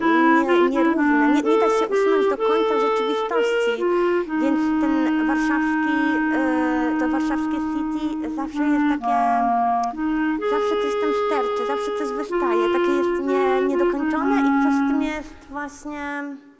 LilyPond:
\new Staff \with { instrumentName = "clarinet" } { \time 4/4 \tempo 4 = 127 e'4 f'8 e'8 d'4 a'4 | g'4 a'2 ais'4 | f'4 dis'2.~ | dis'1~ |
dis'2 d'4 ais4~ | ais4 dis'4 gis'2~ | gis'2 f'2 | fis'4 f'8 dis'8 cis'2 | }